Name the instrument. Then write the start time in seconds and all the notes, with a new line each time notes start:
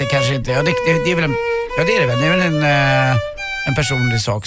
violin
0.00 C#5
0.46 B4
1.25 A#4
1.69 B4
2.09 C#5
2.50 D5
3.37 G5
3.81 F#5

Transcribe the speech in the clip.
är kanske inte, ja det, det, det är väl en, ja det är det väl, det är väl en, eh, en personlig sak